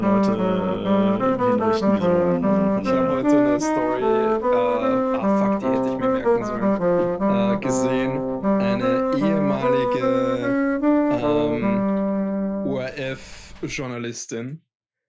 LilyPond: \new Staff \with { instrumentName = "bassoon" } { \time 4/4 \tempo 4 = 150 g4 fis4 g4 c'8 b8 | a8 g8 f4 g4 c'4 | d'4 dis'4 a4 b4 | c'4 g4 c4 c'8 ais8 |
gis8 g8 f4 g4 c4~ | c4 g4 c'4 g4 | b4 c'4 cis'4 d'4 | d4 g2. | }